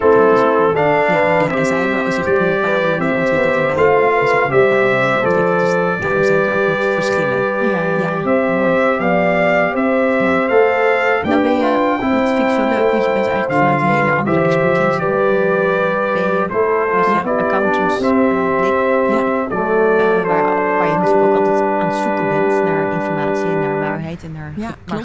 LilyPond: <<
  \new Staff \with { instrumentName = "trumpet" } { \time 4/4 \tempo 4 = 80 a'4 f''4 e''4 d''4 | e''4 f''4 e''4 d''4~ | d''2. e''4 | f''4 e''4 f''4 g''4~ |
g''2 f''4 e''4 | d''2 c''4 d''4 | e''2 d''4 c''4 | b'1 | }
  \new Staff \with { instrumentName = "horn" } { \time 4/4 e'4 a'8 b'8 c''4. b'8 | c''4. b'8 c''2 | b'2. c''4 | d''4 c''2 b'4 |
c''2~ c''8 b'8 c''4 | b'2 a'4 g'4~ | g'2 a'2 | g'1 | }
  \new Staff \with { instrumentName = "trombone" } { \time 4/4 c'4 d'4 g'2~ | g'4 f'4 g'4 a'4 | g'1~ | g'2 a'4 g'8 f'8 |
e'2 f'4 g'4~ | g'2 e'8 f'8 e'8 d'8 | c'2 a4 d'4~ | d'1 | }
  \new Staff \with { instrumentName = "tuba" } { \time 4/4 a4 d'4 c'4 g4 | c'8 b8 a4 g4 f4 | g2. c'4 | b4 c'4 a4 d'4 |
c'4 a4 d4 e8 f8 | g2 a4 b4 | c'2 fis2 | g1 | }
>>